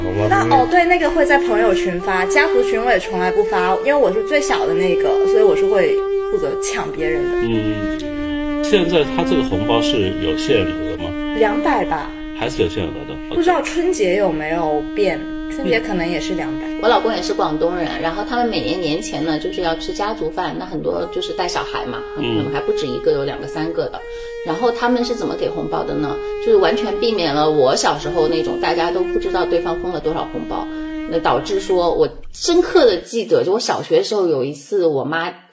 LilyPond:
\new Staff \with { instrumentName = "viola" } { \time 4/4 \tempo 4 = 60 e'4 f'4 g'4 a'4 | g'2. f'8 dis'8 | d'4 c'8 d'8 dis'4 d'4 | dis'1~ |
dis'1~ | dis'4 gis'2. | ais'4 gis'2. | f'2 dis'2 | }